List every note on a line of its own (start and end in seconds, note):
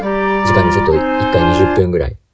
0.00 0.90 G3
0.00 0.43 G4
0.00 0.91 D5
0.00 0.91 A#5
0.43 0.88 F4
0.91 1.35 C4
0.91 1.36 D#4
0.91 1.79 C5
0.91 1.79 G#5
1.35 1.79 D4
1.35 1.79 F4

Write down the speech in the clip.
時間にすると1回20分ぐらい